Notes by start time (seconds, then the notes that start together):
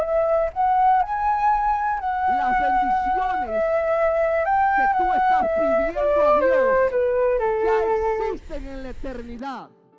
0.00 E5
0.53 F#5
1.02 G#5
1.99 F#5
3.46 E5
4.45 G5
4.92 F#5
5.41 E5
5.95 D5
6.40 C5
6.90 B4
7.39 A4